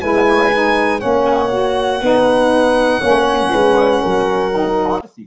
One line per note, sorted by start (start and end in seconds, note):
0.00 1.02 G#3
0.00 0.51 E4
0.00 1.00 B4
0.00 1.00 G#5
0.52 0.99 D#4
0.99 2.01 A#3
0.99 1.49 C#4
0.99 2.00 C#5
0.99 5.00 F#5
1.49 1.99 F#4
2.01 3.01 B3
2.01 3.00 D#4
2.01 3.00 B4
3.00 3.52 A#3
3.00 4.50 C#4
3.00 3.50 C#5
3.51 4.02 G#3
3.51 4.01 B4
4.01 5.01 F#3
4.01 5.01 A#4
4.51 5.01 D#4